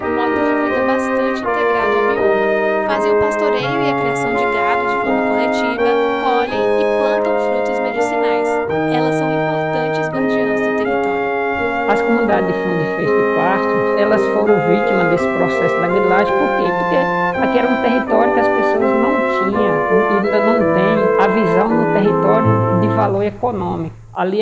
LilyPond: <<
  \new Staff \with { instrumentName = "trumpet" } { \time 4/4 \tempo 4 = 83 dis''2 d''4 dis''4 | c''4 f''2. | g''4 gis''4 f''2 | g''2 dis''4 f''4~ |
f''4 dis''2. | f''4 e''4 f''8 g''8 a''4 | g''4 d''4 e''4 d''4 | e''8 d''8 c''4 b'8 a'4. | }
  \new Staff \with { instrumentName = "horn" } { \time 4/4 ais'4 c''4 ais'2 | gis'1 | ais'4 c''2 ais'4~ | ais'2 gis'2 |
ais'2 gis'4. ais'8 | c''1~ | c''4 g'4. fis'8 gis'8 a'8 | b'4. a'8 gis'4 e'4 | }
  \new Staff \with { instrumentName = "trombone" } { \time 4/4 g'2 f'4 dis'4~ | dis'4 cis'4 f'4 dis'4 | cis'4 dis'2 d'4 | dis'2. cis'4~ |
cis'2 c'2 | gis'4 g'4 f'2 | e'4 d'4 c'4 f'4 | e'2 d'8 c'4. | }
  \new Staff \with { instrumentName = "tuba" } { \time 4/4 dis'8 d'8 c'4 ais8 gis8 g4 | gis4 cis4 cis'4 c'4 | ais4 gis2 ais4 | dis2 c'4 cis'4 |
ais4 fis4 gis4. g8 | gis8 ais8 c'8 ais8 gis8 g8 f4 | c'4 b4 c'4 b8 a8 | gis8 e8 a4 e4 a,4 | }
>>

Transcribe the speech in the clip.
um modo de vida bastante integrado ao bioma. Fazem o pastoreio e a criação de gado de forma coletiva, colhem e plantam frutos medicinais. Elas são importantes guardiãs do território. As comunidades de fundo de fecho de pasto, elas foram vítimas desse processo da grilagem. Por quê? Porque Aqui era um território que as pessoas não tinham e ainda não têm a visão no território de valor econômico. Ali